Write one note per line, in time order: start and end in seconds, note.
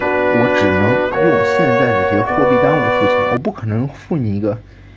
0.00 1.13 B3
0.00 1.11 D4
0.00 1.12 F#4
0.00 1.11 B4
1.11 2.26 A#3
1.11 3.37 F#4
1.11 2.24 C#5
1.11 2.27 C#5
2.25 3.37 B3
2.25 3.37 B4
2.25 3.37 D5